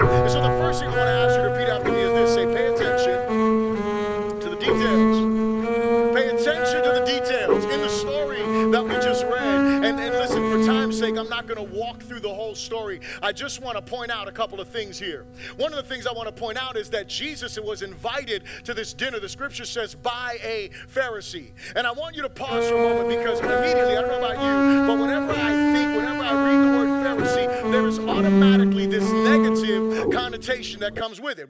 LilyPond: \new Staff \with { instrumentName = "double bass" } { \time 4/4 \tempo 4 = 64 b,4 b4 ais4 b8 a8 | gis4 a4 ais4 b4 | gis4 a8 b8 cis'8. b16 a4 | b1~ |
b1~ | b1 | ais4 b4 cis'4 d'4 | cis'4 b8 a8 g4 a4 | }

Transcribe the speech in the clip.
And so the first thing I want to ask you to repeat after me is this say, pay attention, pay attention. to the details. Pay attention to the details in the story that we just read. And, and listen, for time's sake, I'm not going to walk through the whole story. I just want to point out a couple of things here. One of the things I want to point out is that Jesus was invited to this dinner, the scripture says, by a Pharisee. And I want you to pause for a moment because immediately, I don't know about you, but whenever I think, whenever I read the word Pharisee, there is automatically this negative connotation that comes with it.